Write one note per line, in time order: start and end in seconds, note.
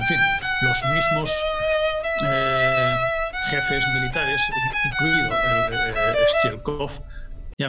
0.00 0.40 G5
0.41 0.81 F#5
0.81 1.21 E5
1.25 2.03 D#5
2.03 3.32 E5
3.32 4.12 F#5
4.13 4.51 G#5
4.51 4.71 A5
4.72 4.92 G#5
4.92 5.30 F#5
5.30 5.70 E5
5.71 5.91 F#5
5.95 6.13 E5
6.13 6.32 D5
6.32 6.52 E5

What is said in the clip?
en fin, los mismos eh, jefes militares, incluido el, eh, Stielkov, ya